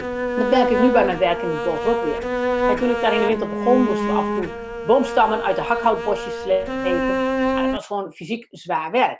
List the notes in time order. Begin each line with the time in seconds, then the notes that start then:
0.00 B3
1.13 A#3
2.22 B3
2.78 A#3
3.32 G#3
4.45 A#3
6.66 C4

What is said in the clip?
Dat merk ik nu bij mijn werk in het bos ook weer. En toen ik daar in de winter begon, moesten we af en toe boomstammen uit de hakhoutbosjes slepen. Nou, dat was gewoon fysiek zwaar werk.